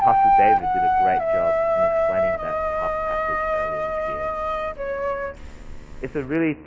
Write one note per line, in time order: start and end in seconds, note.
0.00 0.59 G5
0.60 1.19 F#5
1.19 2.37 E5
2.37 4.74 D#5
4.76 5.36 C#5